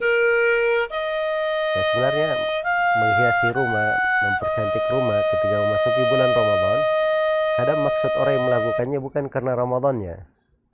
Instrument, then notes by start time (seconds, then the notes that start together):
clarinet
0.00 A#4
0.89 D#5
2.63 F5
3.53 F#5
4.40 D#5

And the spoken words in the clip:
Ya sebenarnya menghiasi rumah, mempercantik rumah ketika memasuki bulan Ramadan kadang maksud orang yang melakukannya bukan karena Ramadannya